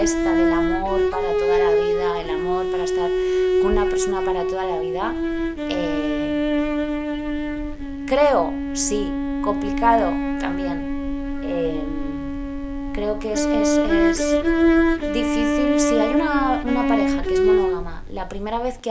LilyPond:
\new Staff \with { instrumentName = "viola" } { \time 4/4 \tempo 4 = 108 e'4. fis'8 gis'2 | fis'1~ | fis'4 e'4 d'2~ | d'2 cis'2~ |
cis'1~ | cis'1 | d'4 e'8 d'8 e'4 d'4~ | d'2 cis'4 fis'4 | }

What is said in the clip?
esta del amor para toda la vida, el amor para estar con una persona para toda la vida, eh, creo, sí, complicado también. Em, creo que es, es, es, difícil. Si hay una, una pareja que es monógama, la primera vez que